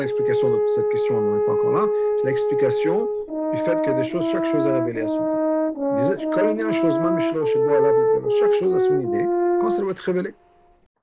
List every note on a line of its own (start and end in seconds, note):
0.00 3.28 G#4
3.28 4.08 D#4
4.08 4.91 E4
4.94 5.74 D#4
5.74 6.15 C#4
6.17 6.55 D#4
6.55 7.37 E4
7.40 8.22 A4
8.22 8.61 G#4
8.61 9.02 F#4
9.02 9.84 F4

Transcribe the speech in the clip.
l'explication de cette question, on n'en est pas encore là. C'est l'explication du fait que chaque chose est révélée à son temps. Chaque chose a son idée quand ça doit être révélé.